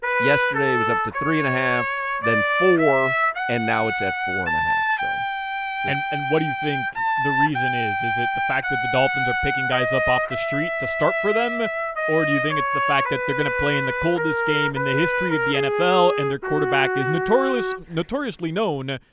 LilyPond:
\new Staff \with { instrumentName = "trumpet" } { \time 4/4 \tempo 4 = 108 b'4 a'4 cis''2 | d''4 e''4 fis''2 | a''4 g''2.~ | g''8 a''4 g''2 fis''8~ |
fis''4. dis''4 e''4.~ | e''4. dis''4 cis''4 b'8~ | b'4. ais'4 b'4 ais'8 | gis'4. fis'2~ fis'8 | }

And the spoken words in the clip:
Yesterday it was up to three and a half, then four, and now it's at four and a half. So Just- And and what do you think the reason is? Is it the fact that the Dolphins are picking guys up off the street to start for them? Or do you think it's the fact that they're going to play in the coldest game in the history of the NFL and their quarterback is notorious, notoriously known